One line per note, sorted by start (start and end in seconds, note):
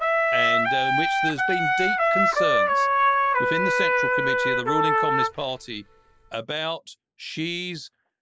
0.00 0.65 E5
0.65 1.32 G5
1.37 1.98 F#5
1.98 2.32 E5
2.35 2.67 D5
2.67 3.34 C#5
3.34 4.65 B4
4.65 5.32 A4